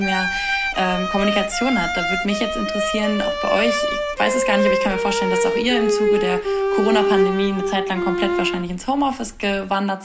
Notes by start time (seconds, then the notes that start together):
0.00 G5
0.74 D#5
1.51 F5
2.28 D#5
3.02 D5
4.16 C5
4.89 A#4
5.68 G#4
6.43 G4
7.93 F4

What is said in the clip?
mehr ähm, Kommunikation hat. Da würde mich jetzt interessieren, auch bei euch, ich weiß es gar nicht, aber ich kann mir vorstellen, dass auch ihr im Zuge der Corona-Pandemie eine Zeit lang komplett wahrscheinlich ins Homeoffice gewandert